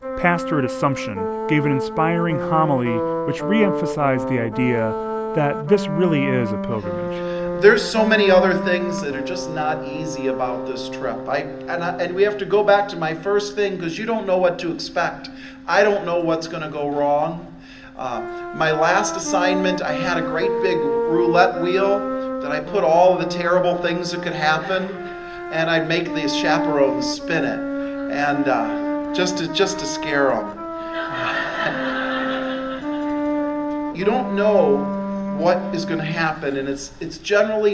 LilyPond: \new Staff \with { instrumentName = "bassoon" } { \time 4/4 \tempo 4 = 53 c'4 a4 f8 e8 d8 c8 | a4 g4 f4 g4 | c2. c'4~ | c'1 |
f'8 e'8 d'8 c'8 ais4 c'4 | f2 f'4 d'4 | cis'4 d'4 dis'4 e'4 | c'4 d'4 g2 | }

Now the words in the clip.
pastor at Assumption, gave an inspiring homily which reemphasized the idea that this really is a pilgrimage. There's so many other things that are just not easy about this trip. I and, I, and we have to go back to my first thing because you don't know what to expect. I don't know what's going to go wrong. Uh, my last assignment, I had a great big roulette wheel that I put all the terrible things that could happen, and I'd make the chaperones spin it, and uh, just to just to scare them. you don't know what is going to happen, and it's, it's generally